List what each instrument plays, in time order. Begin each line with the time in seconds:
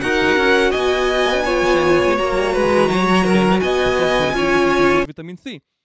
0.00 cello D#4, viola F#4, violin A#4 F#5
0.36 cello C#4
0.70 cello B3, violin D#5 G#5
1.44 viola F4, violin C#5
2.16 cello A#3, viola F#4, violin A#5
2.53 cello G#3, violin B4
2.88 cello F#3, violin C#5
3.24 violin A#4
3.60 cello B3, violin D#5 G#5
4.33 cello C#4, viola F4, violin C#5